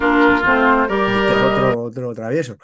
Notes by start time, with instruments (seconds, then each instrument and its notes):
0.00 bassoon A#3, clarinet D4, oboe F4, flute A#4
0.44 bassoon A3, clarinet C4, flute C5
0.88 bassoon G3, clarinet G4, oboe A#4, flute D5
1.31 flute D#5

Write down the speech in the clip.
sí, sí. el que otro, otro travieso.